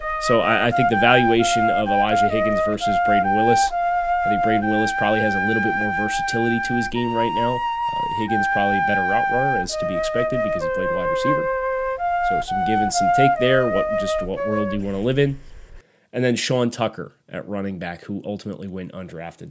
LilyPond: \new Staff \with { instrumentName = "flute" } { \time 4/4 \tempo 4 = 130 dis''4. f''8 g''4 f''4 | g''8 f''8 dis''4 f''4 g''4 | f''2 g''2~ | g''2. ais''4~ |
ais''2 g''2~ | g''4 dis''2 c''4~ | c''2 f''4 fis''4 | f''4 dis''2 cis''4 | }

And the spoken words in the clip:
so I, I, think the valuation of Elijah Higgins versus Brayden Willis, I think Brayden Willis probably has a little bit more versatility to his game right now. Uh, Higgins probably better route runner as to be expected because he played wide receiver. So some give and some take there. What just what world do you want to live in? And then Sean Tucker at running back, who ultimately went undrafted.